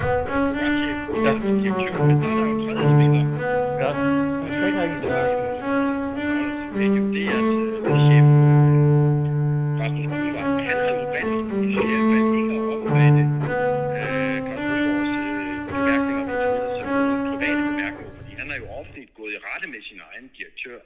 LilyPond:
\new Staff \with { instrumentName = "double bass" } { \time 4/4 \tempo 4 = 107 b8 cis'8 d'4 a8 g8 fis8 d8 | a4 d4 b4 cis'4 | d'4 b4 cis'4 d'4 | g4 a4 d2~ |
d2 d'8 cis'8 b4 | a8 g8 a2 d4 | b4 c'4 d'2 | cis'4 b4 cis'4 d'4 | }